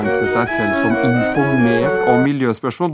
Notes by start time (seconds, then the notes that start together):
0.00 A#3 F#4 C#5 F#5
0.24 D#4 B4
0.32 A#4
0.46 E4 E5 G#5
0.70 C#4
0.90 A#3 C#5 F#5
1.13 C4 D#4 D#5
1.34 C#4 E4 G#4 G#5
1.57 A#3 F#4 C#5
1.69 G#4
1.79 F#3 A4 F#5
2.05 D#5